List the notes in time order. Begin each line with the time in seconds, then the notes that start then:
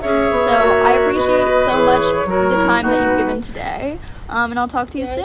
0.00 C#4 G#4 C#5 E5
0.30 B3
0.59 A#3 F#4
1.14 B3 B4 D#5
1.69 E3 G#4 C#5
2.25 F#3 F#4 A#4
2.51 E4
2.80 B2 D#4 F#4 B4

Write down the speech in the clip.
Mm-hmm. So I appreciate so much the time that you've given today, um, and I'll talk to you yes.